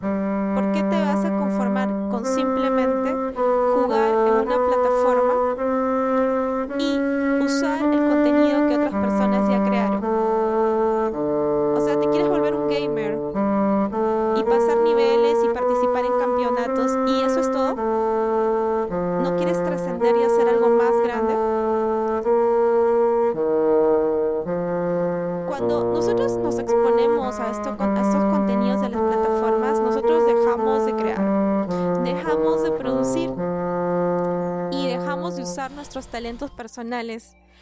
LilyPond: \new Staff \with { instrumentName = "bassoon" } { \time 4/4 \tempo 4 = 54 g2 c'4 b8 a8 | b4 c'4 cis'4 d'4 | g4 a4 d2 | g8 a8 ais4 b4 c'4 |
a4 f4 ais4 a4 | ais4 dis4 f4 ais,4 | ais8 gis8 g4 a4 ais8 a8 | g8 f8 dis8 c8 f2 | }